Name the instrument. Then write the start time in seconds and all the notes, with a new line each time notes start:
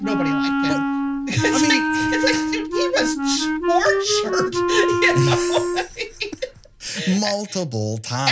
clarinet
0.00 C#4
1.34 D#4
2.69 F4
2.94 D#4
3.14 C#4
3.36 D#4
3.59 F4
3.83 G4
4.05 G#4
4.25 F#4
4.51 F4